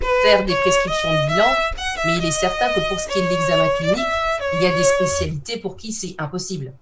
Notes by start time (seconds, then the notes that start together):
0.01 B4
0.48 C#5
0.87 D#5
1.28 E5
1.77 F#5
1.96 E5
2.19 D#5
3.08 C#5
3.83 D5
3.96 E5
4.40 C#5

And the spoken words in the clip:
faire des prescriptions de bilan, mais il est certain que pour ce qui est de l'examen clinique, il y a des spécialités pour qui c'est impossible.